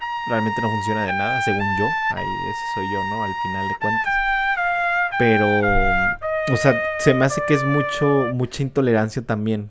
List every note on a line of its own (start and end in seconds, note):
0.00 1.07 A#5
1.07 1.59 G5
1.59 2.14 A5
2.16 3.78 A#5
3.80 4.05 A5
4.05 4.56 G5
4.56 5.10 F5
5.11 5.62 G5
5.62 6.16 F5
6.21 7.29 D#5
7.29 8.37 D5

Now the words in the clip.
realmente no funciona de nada, según yo. Ahí ese soy yo, ¿no? Al final de cuentas. Pero, o sea, se me hace que es mucho, mucha intolerancia también.